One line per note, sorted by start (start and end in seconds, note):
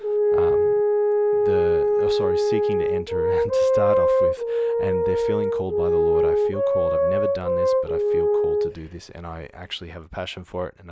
0.00 3.04 G#4
3.07 3.49 A#4
3.49 4.36 C5
4.38 5.68 A#4
5.68 6.52 G#4
6.52 7.39 C#5
7.42 7.85 C5
7.85 8.72 G#4